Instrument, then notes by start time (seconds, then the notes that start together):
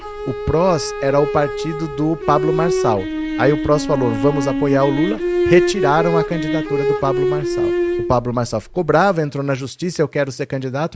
viola
0.00 G#4
2.21 F#4
2.98 D#4
3.71 C#4
4.79 D#4
5.19 F4
5.73 F#4
5.92 G#4
6.30 D#4
6.65 G#4
7.02 F#4
7.41 F4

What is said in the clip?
O PROS era o partido do Pablo Marçal. Aí o PROS falou: vamos apoiar o Lula, retiraram a candidatura do Pablo Marçal. O Pablo Marçal ficou bravo, entrou na justiça, eu quero ser candidato.